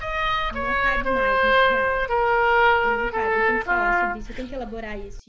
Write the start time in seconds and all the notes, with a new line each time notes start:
0.00 D#5
0.54 C#5
1.04 C5
2.08 A#4
3.12 A4
3.65 F4